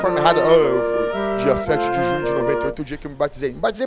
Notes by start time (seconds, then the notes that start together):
0.00 F3 F4 A4 D5
0.31 D#5
0.59 A#3 A#4 D5
1.11 G3 G4 E5
1.64 A3 F4 C5 F5
1.94 F3
2.20 A#3 D5
2.44 A#4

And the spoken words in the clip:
forma errada, oh, dia 7 de junho de 98 é o dia que eu me batizei. Não batizei